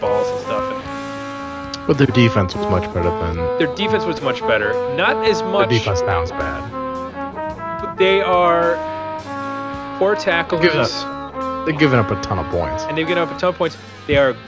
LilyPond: \new Staff \with { instrumentName = "trombone" } { \time 4/4 \tempo 4 = 143 b4 c'4 cis'2~ | cis'4 c'4 gis4 a4 | b4 a4 b8 a8 b4 | a2 b4 cis'4 |
c'4 cis'8 dis'8 e'4 a'4 | dis'2 cis'2 | dis'8 cis'8 dis'4 cis'4 c'4 | cis'2 dis'4 cis'4 | }